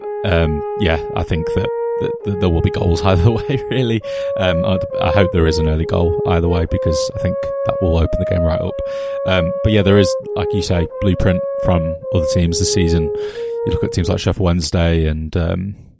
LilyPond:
\new Staff \with { instrumentName = "horn" } { \time 4/4 \tempo 4 = 135 gis'2. ais'4~ | ais'4 gis'2.~ | gis'4 cis''2 c''4 | ais'4 gis'4. ais'8 c''4 |
cis''2 dis''4. cis''8~ | cis''2 c''4 gis'4 | ais'8 c''8 cis''2 c''4 | gis'2 ais'4. gis'8 | }